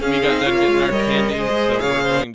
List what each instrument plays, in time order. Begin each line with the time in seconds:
0.00 cello C#4, viola C#4, violin G#4 F5
0.22 cello C4, viola D#4
0.43 cello A#3, viola F4, violin C#5
0.67 cello G#3
0.90 cello G3, viola A#4, violin D#5
1.33 cello G#3, viola G#4, violin C5
1.79 cello C#3, violin C#5 F5
2.02 violin C5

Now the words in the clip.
we got done getting our candy, so we're going